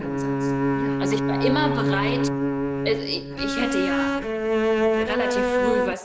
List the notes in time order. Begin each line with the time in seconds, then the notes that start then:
0.00 C#3
3.37 C#4
4.22 A3
5.07 B3